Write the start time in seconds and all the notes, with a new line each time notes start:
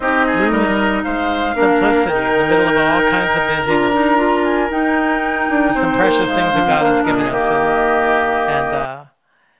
0.00 C4 D#4 G4 D#5
0.26 G#4
0.50 G3 A#4
1.03 G#3 C5 F5
1.54 A#3 D4 A#4
2.07 D#3 D#4 G5
3.13 D#4
3.64 D4 F4 A#5
3.92 D#4
4.16 F4
4.43 G#5
4.69 D#4 G5
5.49 D4
5.74 C4 C5
6.00 A#3
6.26 G#3 F5
6.51 F3 D4
6.65 C4
6.77 A#3 D4
7.03 A#2 A#4 D#5
7.18 G#4
7.29 D#3 A#3 G4